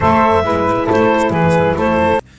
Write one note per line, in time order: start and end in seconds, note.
0.00 0.44 A3
0.00 0.42 A4
0.00 0.44 C5
0.00 0.89 E5
0.42 0.88 G#3
0.42 2.18 E4
0.42 0.86 B4
0.86 1.30 A3
0.86 1.30 A4
0.86 1.31 C5
1.30 1.74 E3
1.30 1.75 G#4
1.30 1.76 B4
1.76 2.19 A3
1.76 2.19 A4
1.76 2.19 C5